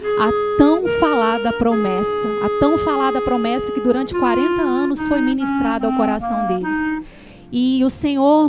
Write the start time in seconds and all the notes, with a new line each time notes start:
0.00 G#4
0.82 A#4
1.68 G#4
4.11 F4
4.94 D#4
5.36 C#4
5.76 C4
6.18 A#3
6.60 D#4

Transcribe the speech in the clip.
a tão falada promessa, a tão falada promessa que durante 40 anos foi ministrada ao coração deles e o Senhor